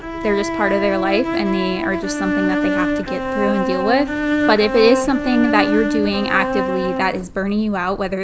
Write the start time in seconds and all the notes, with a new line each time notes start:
0.00 E4
2.02 D4
3.06 C4
4.07 D4
4.59 C4
5.10 D4
6.12 C4